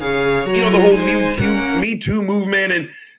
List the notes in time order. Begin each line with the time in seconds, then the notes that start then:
0.00 C#3 G#4 C#5 F5
0.45 F#3 F#4 A#5
0.70 F4
0.90 G#3 D#4 C5 G#5
1.37 A#3 C#4 A#4 F#5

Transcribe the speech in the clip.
you know, the whole Me Too, Me Too movement, and